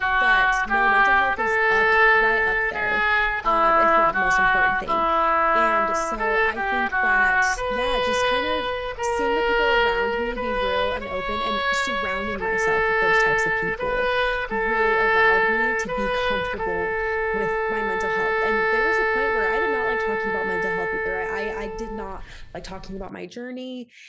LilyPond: \new Staff \with { instrumentName = "oboe" } { \time 4/4 \tempo 4 = 87 fis'4 g'4 a'2 | gis'4 e'4 fis'4 e'4~ | e'4 a'8 g'8 fis'4 b'4~ | b'4 ais'2 b'4 |
cis''2 a'2 | b'4 a'2 b'4 | a'1~ | a'1 | }